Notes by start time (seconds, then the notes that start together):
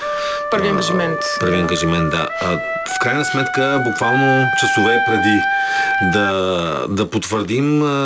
0.00 D5
2.29 E5
2.87 F#5
4.01 G5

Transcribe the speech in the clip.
Първи ангажимент. Първи Да. ангажимент, да. В крайна сметка, буквално часове преди да, да потвърдим